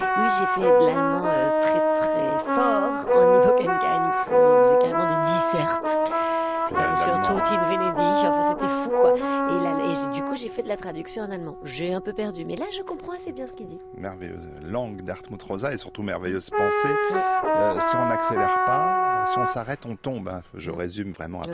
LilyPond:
\new Staff \with { instrumentName = "trombone" } { \time 4/4 \tempo 4 = 98 fis'4 b8 cis'8 dis'2 | cis'4 b4 fis'4 b4 | e'4. dis'8 e'4 fis'4 | e'4 d'4 cis'8 b8 cis'4~ |
cis'4 fis'2.~ | fis'1~ | fis'2. gis'4 | fis'8 dis'8 e'4 fis'2 | }